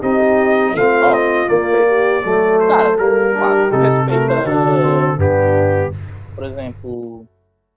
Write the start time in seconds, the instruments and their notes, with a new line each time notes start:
0.00 tuba C4, trombone D#4, horn G4, trumpet D#5
0.73 tuba A3, trombone C4, horn F4, trumpet F5
1.13 trumpet D#5
1.46 trombone A#3, tuba A#3, trumpet D5
1.87 horn G4
2.24 tuba F#3, trombone A3, horn A4
2.59 trumpet C5
2.98 tuba G3, trombone A#3, trumpet A#4
3.32 trombone D4, horn G4
3.71 tuba C3, trombone D#4, trumpet A4
4.06 trombone A3, horn F#4, trumpet A#4
4.27 horn E4, trumpet C5
4.43 tuba D3, trombone D4, horn F#4, trumpet A4
4.81 trombone C4
5.17 tuba G2, trombone B3, horn D4, trumpet G4